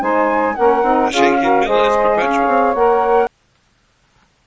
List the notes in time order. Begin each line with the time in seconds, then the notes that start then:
0.00 G#3 D#4 C5 G#5
0.55 A#3 C#4 A#4 F#5
0.82 C4 D#4
1.11 C#4 F4 G#4 F5
1.39 F#4 A#4
1.65 G#3 G#4 C5 D#5
2.18 C#4 C#5 F5
2.47 C4
2.74 A#3 A#4 F#5